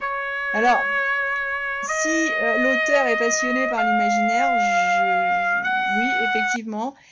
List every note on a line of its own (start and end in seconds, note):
0.00 1.87 C#5
1.87 3.75 D#5
3.77 5.63 F5
5.63 6.56 F#5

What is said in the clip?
Alors, si euh, l'auteur est passionné par l'imaginaire, oui, effectivement,